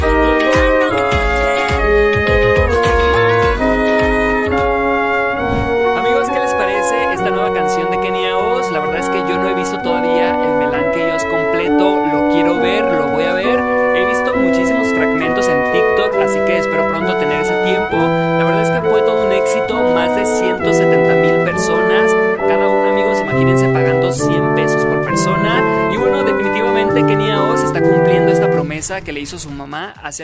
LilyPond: <<
  \new Staff \with { instrumentName = "trumpet" } { \time 4/4 \tempo 4 = 67 dis''4 f''4 dis''4 cis''4 | dis''4 f''4 fis''4 gis''4 | fis''1 | e''4 fis''2 d''4 |
e''4 dis''4 e''4 fis''4 | g''4 fis''2 e''4 | d''4 e''2 d''4 | c''4 b'4 a'4 g'4 | }
  \new Staff \with { instrumentName = "horn" } { \time 4/4 ais'8 c''8 cis''4. c''8 ais'4 | gis'2 ais'4 b'4 | ais'2. b'4~ | b'8 a'4 b'8 cis''4 b'4~ |
b'8 a'8 b'2 a'4 | b'4 c''4 b'8 a'8 g'4 | a'4 b'4 g'4 fis'4 | e'4 d'8 g'4 fis'8 e'4 | }
  \new Staff \with { instrumentName = "trombone" } { \time 4/4 g'4 gis'2 f'4 | dis'4 cis'4. fis'4 f'8 | fis'2 cis'4 d'4 | e'4 d'4 cis'4 fis'4 |
e'4 fis'4 e'4. dis'8 | e'2 dis'4 b4 | a4 d'4 c'8 b8 a4 | g8 a8 b16 c'16 d'4 c'8 b4 | }
  \new Staff \with { instrumentName = "tuba" } { \time 4/4 dis'4 cis'4 gis4 ais4 | c'4 cis'4 ais4 cis'4 | fis2. b4 | cis'4 d'4 ais4 b4 |
c'4 b8 a8 g4 fis4 | e4 a4 b4 e4 | fis4 g4 c4 d4 | e8 fis8 g4 d4 e4 | }
>>